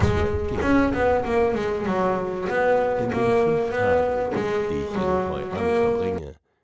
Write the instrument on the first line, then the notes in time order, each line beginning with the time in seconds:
double bass
0.00 G#3
0.61 C#4
0.93 B3
1.24 A#3
1.55 G#3
1.86 F#3
2.49 B3
3.12 A#3
3.70 B3
4.35 G#3
4.95 F#3
5.56 A#3